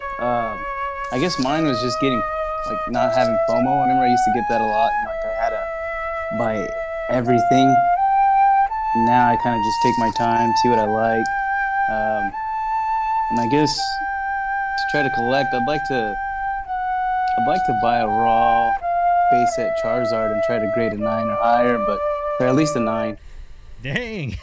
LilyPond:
\new Staff \with { instrumentName = "flute" } { \time 4/4 \tempo 4 = 83 cis''2 dis''2 | e''4 fis''4 gis''4 e''4~ | e''2 f''4 g''4 | a''4 ais''4 a''4 g''4~ |
g''4 a''2 g''4~ | g''2. fis''4~ | fis''4 g''4 f''4 e''4~ | e''4 d''2. | }